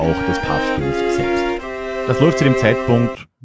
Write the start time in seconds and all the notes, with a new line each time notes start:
0.00 A#3 C#4 A#4 G5
0.41 C4 D#4
0.79 C#4 F4 G#4 F5
1.22 A#4
1.56 C4 G4 C5 E5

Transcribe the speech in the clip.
auch des Papsttums selbst. Das läuft zu dem Zeitpunkt,